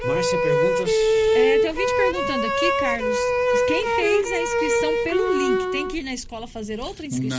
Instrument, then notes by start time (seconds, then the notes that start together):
violin
0.00 B4
0.85 A4
1.75 B4
2.13 C#5
2.98 B4
3.82 A#4
4.01 G#4
4.24 A#4
5.10 F#4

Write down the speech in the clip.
Márcia, perguntas? É, tem vídeo perguntando aqui, Carlos, quem fez a inscrição pelo link, tem que ir na escola fazer outra inscrição?